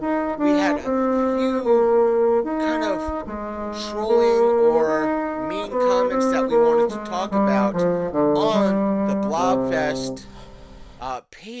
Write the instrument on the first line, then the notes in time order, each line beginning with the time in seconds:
bassoon
0.00 D#4
0.38 D4
0.84 C4
1.63 A#3
2.43 D#4
3.27 G#3
4.07 A#3
4.85 D#4
5.70 B3
6.09 C4
6.49 A#3
6.88 G#3
7.30 G3
7.72 F3
8.12 D3
8.52 G3
9.35 C3